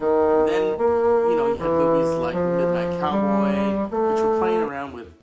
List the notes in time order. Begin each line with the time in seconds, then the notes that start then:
0.00 D#3
0.77 A#3
1.59 E3
2.32 F3
3.10 G3
3.90 A3